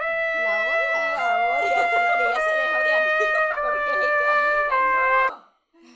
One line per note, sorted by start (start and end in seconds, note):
0.00 1.18 E5
1.18 2.35 F5
2.35 3.53 D#5
3.56 4.70 D5
4.70 5.29 C5